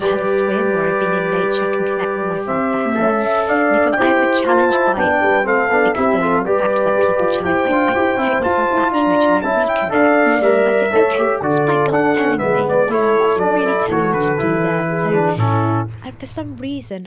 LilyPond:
<<
  \new Staff \with { instrumentName = "trumpet" } { \time 4/4 \tempo 4 = 121 d''1~ | d''4 e''2 f''4 | g''4 a''4 g''4 f''4 | e''4 d''2 g''4~ |
g''4 a''4 ais''4 a''8 g''8 | f''4 e''2 d''4 | fis''4 e''8 d''8 cis''4 d''4 | cis''8 b'2~ b'8 a'4 | }
  \new Staff \with { instrumentName = "horn" } { \time 4/4 b'1~ | b'4 c''4 e''4 d''4 | c''2 d''8 b'8 a'4 | g'8 a'8 b'2 c''4~ |
c''2 d''4 e''4 | d''2 cis''4 a'4~ | a'4 b'4 a'2~ | a'2 gis'4 e'4 | }
  \new Staff \with { instrumentName = "trombone" } { \time 4/4 g'1~ | g'2 a'2 | g'4 f'8 e'8 d'4 c'8 d'8 | e'8 f'8 g'2~ g'8 f'8 |
g'8 e'8 f'2 e'4 | a'4 ais'4 a'8 g'8 fis'8 f'8 | d'8 cis'8 b4 e'4 d'8 e'8 | fis'4 e'4. d'8 cis'4 | }
  \new Staff \with { instrumentName = "tuba" } { \time 4/4 g1~ | g4 c'4 cis'4 d'4 | e'4 f'4 b8 g8 a8 b8 | c'4 g4 g'8 f'8 e'8 d'8 |
e'8 c'8 f'8 e'8 d'4 cis'4 | d'4 g4 a4 d4 | d'4 gis4 a4 fis4 | e8 d8 e2 a,4 | }
>>